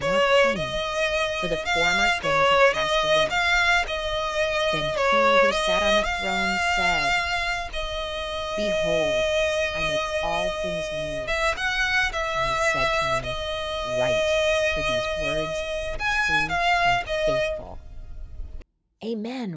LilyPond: \new Staff \with { instrumentName = "violin" } { \time 4/4 \tempo 4 = 109 cis''4 dis''2 f''4 | cis''4 dis''4 f''4 dis''4~ | dis''4 cis''4 dis''4 f''4~ | f''2 dis''2~ |
dis''1~ | dis''8 e''8 fis''4 e''2 | dis''1~ | dis''4 gis''4 f''4 dis''4 | }